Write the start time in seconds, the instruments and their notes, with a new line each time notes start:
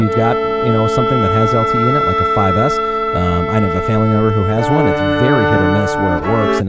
0.00 cello A3, trombone C#4, clarinet A4, oboe E5
4.56 cello D3, trombone D4, oboe F#5
6.22 cello A3, trombone C#4, oboe E5
6.43 clarinet G4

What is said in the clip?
you've got you know something that has LTE in it, like a 5S, um, I have a family member who has one. It's very hit or miss where it works, and